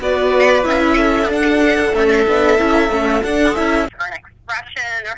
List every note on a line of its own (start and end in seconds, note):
0.00 0.65 B3
0.00 0.62 F#4
0.00 0.96 B4
0.00 0.64 D5
0.62 1.27 C#4
0.62 1.27 E4
0.62 1.28 E5
0.96 3.87 A4
1.27 1.91 D4
1.27 1.93 D4
1.27 1.94 F#5
1.94 2.26 A3
1.94 2.27 C#4
1.94 3.23 E5
2.27 2.58 B3
2.27 2.58 D4
2.58 2.89 C#4
2.58 2.90 E4
2.89 3.21 A3
2.89 3.22 C#4
3.22 3.54 D4
3.22 3.55 D4
3.22 3.54 F#5
3.54 3.89 C#4
3.54 3.87 E4
3.54 3.87 E5